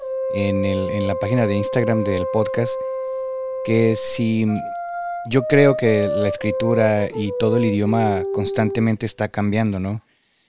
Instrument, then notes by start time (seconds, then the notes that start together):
horn
0.00 C5
4.46 F5
5.32 D#5
5.84 D5
6.38 C5
6.95 B4
7.12 A4
7.25 B4
7.80 G4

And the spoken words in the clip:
en, el, en la página de Instagram del podcast que si yo creo que la escritura y todo el idioma constantemente está cambiando, ¿no?